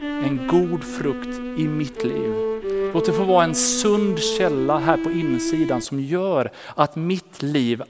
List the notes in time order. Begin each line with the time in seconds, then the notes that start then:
0.00 D4
0.36 C4
0.63 B3
1.95 A3
2.62 G3
2.93 A3
3.27 B3
3.92 A3
4.57 E4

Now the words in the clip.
en god frukt i mitt liv. Låt det få vara en sund källa här på insidan som gör att mitt liv